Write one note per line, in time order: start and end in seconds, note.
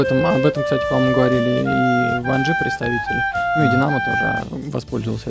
0.00 0.54 C5
0.54 1.64 D5
1.64 2.20 F5
2.23 2.78 G5
2.80 3.05 G#5
3.05 3.32 G5
3.32 3.87 F5
3.87 4.42 G5